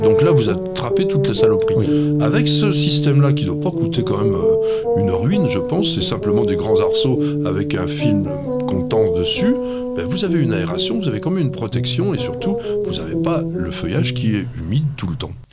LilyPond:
\new Staff \with { instrumentName = "tuba" } { \time 4/4 \tempo 4 = 133 a4 fis4 g4 a4 | d1~ | d16 e8 fis8 g8 a4 ais4 b16~ | b8. e8 fis8 gis4 a4 d16~ |
d4.~ d16 d'8 cis'8 b4 a16~ | a8. b2 e4 fis16~ | fis2 b,4 b8 ais8 | gis8 fis8 e4 fis4 b,4 | }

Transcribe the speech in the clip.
Donc là, vous attrapez toute la saloperie. Oui. Avec ce système-là, qui ne doit pas coûter quand même euh, une ruine, je pense, c'est simplement des grands arceaux avec un film euh, qu'on tend dessus. Ben, vous avez une aération, vous avez quand même une protection et surtout, vous n'avez pas le feuillage qui est humide tout le temps.